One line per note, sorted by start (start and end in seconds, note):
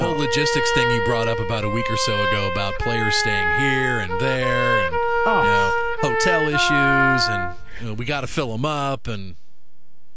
0.00 1.59 A#4
1.61 2.79 C5
2.79 4.08 G#4
4.08 4.35 A#4
4.40 4.91 C5
4.91 5.97 A#4
5.97 6.50 A4
6.51 7.57 F4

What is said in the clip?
whole logistics thing you brought up about a week or so ago about players staying here and there, and Oh. you know hotel issues, and you know, we got to fill them up, and